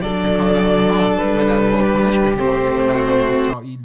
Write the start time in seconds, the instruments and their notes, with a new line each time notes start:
0.00 cello F#3, viola D4, violin A4 D5
1.17 cello G3, violin B4
1.79 violin G4
2.37 cello A3, viola C4, violin C5
2.94 violin F#4